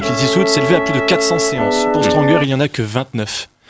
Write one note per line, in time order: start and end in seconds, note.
0.00 1.57 A3
0.00 1.55 C#4
0.00 1.55 A4
0.00 1.99 E5
1.55 2.44 B3
1.55 2.44 D4
1.55 2.43 G#4
2.03 2.44 D5